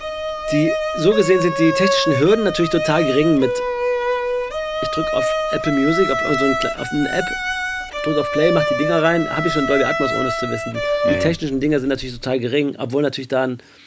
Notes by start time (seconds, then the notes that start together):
0.00 D#5
1.11 C#5
2.26 D#5
3.40 B4
4.50 D#5
5.62 E5
6.77 F#5
7.92 D5
9.04 E5
10.73 D5